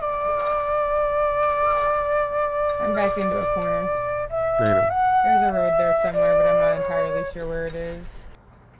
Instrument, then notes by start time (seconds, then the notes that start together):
flute
0.00 D5
4.29 E5
4.89 F#5
5.51 E5
6.13 D5
6.74 C#5